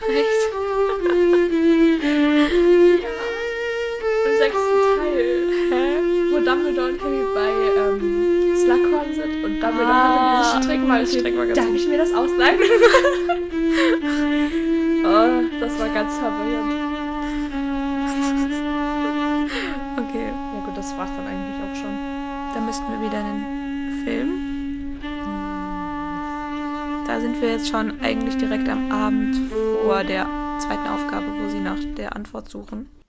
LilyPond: \new Staff \with { instrumentName = "viola" } { \time 4/4 \tempo 4 = 60 a'8 g'8 f'8 e'8 d'8 f'8 ais'4 | a'8 g'8 f'2 g'4 | f'4 dis'4. c'8 f'4~ | f'4. e'8 d'8 e'4 d'8~ |
d'4. cis'4 d'4 cis'8~ | cis'1~ | cis'4 d'2. | c'4. a8 d'2 | }